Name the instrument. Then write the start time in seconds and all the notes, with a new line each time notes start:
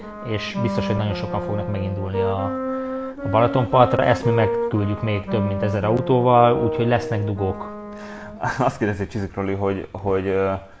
bassoon
0.00 G#3
0.52 G3
1.05 F3
2.11 A#3
2.35 C4
3.16 C#4
3.69 C4
4.21 A#3
4.71 G#3
5.25 G3
5.78 F3
6.29 D#3
7.33 G#3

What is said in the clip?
és biztos, hogy nagyon sokan fognak megindulni a, a Balatonpartra, ezt mi megküldjük még több mint ezer autóval, úgyhogy lesznek dugók. Azt kérdezi Csizikróli, hogy, hogy